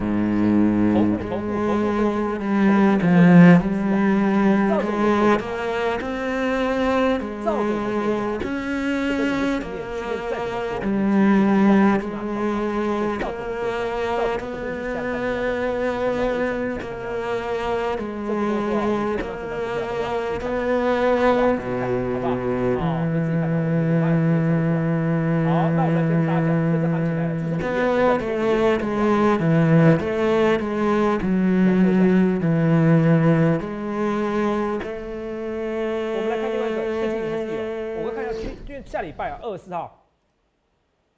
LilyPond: \new Staff \with { instrumentName = "cello" } { \time 4/4 \tempo 4 = 50 gis,4 gis4 g8 f8 g4 | gis8 ais8 c'4 gis4 cis'4 | ais4 g4 gis4 ais4 | b2 ais4 gis4 |
ais4 b4 b,4 e4~ | e2. b8 a8 | gis8 e8 a8 gis8 fis4 e4 | gis4 a2. | }